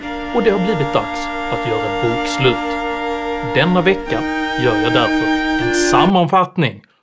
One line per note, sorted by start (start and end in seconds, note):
0.00 4.07 A#3
0.00 4.07 D4
0.00 6.10 A#4
0.00 4.04 F5
4.04 5.59 D#4
4.04 5.60 D#4
4.04 6.08 G5
5.59 6.10 D4
5.59 6.10 F4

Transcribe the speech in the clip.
och det har blivit dags att göra bokslut. Denna vecka gör jag därför en sammanfattning